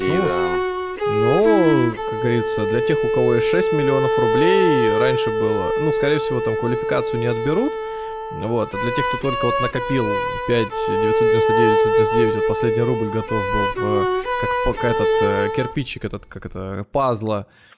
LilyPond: \new Staff \with { instrumentName = "violin" } { \time 4/4 \tempo 4 = 122 fis'2 gis'4 e'4 | a'1~ | a'1~ | a'1~ |
a'4.~ a'16 b'4 cis''4 b'16~ | b'4.~ b'16 a'2~ a'16~ | a'2. b'4 | fis'4 b'4 a'2 | }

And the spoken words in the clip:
Ну, да. Но, как говорится, для тех, у кого есть 6 миллионов рублей, раньше было, ну, скорее всего, там квалификацию не отберут, вот, а для тех, кто только вот накопил 5 999 999, вот последний рубль готов был в, как, как этот э, кирпичик, этот, как это, пазла,